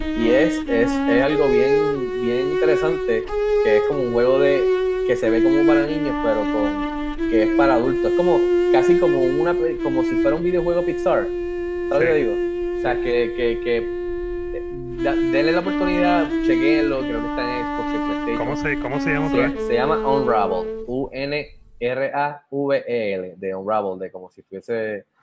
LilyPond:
\new Staff \with { instrumentName = "viola" } { \time 4/4 \tempo 4 = 92 dis'4 cis'4 gis'4 fis'4~ | fis'4 gis'4 fis'2 | e'4 d'2 e'4 | f'2. e'4 |
f'1~ | f'2. e'4 | d'4 e'4 d'2~ | d'4 cis'4 a2 | }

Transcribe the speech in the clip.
Y es, es, es algo bien, bien interesante, que es como un juego de que se ve como para niños, pero con que es para adultos. Es como casi como una como si fuera un videojuego Pixar. ¿Sabes Sí. lo que digo? O sea, Sí. que, que, que eh, da- denle la oportunidad, chequenlo, creo que está en Xbox, en PlayStation. ¿Cómo se, ¿Cómo se llama otra Se, vez? se llama Unravel, U-N-R-A-V-E-L, de Unravel, de como si estuviese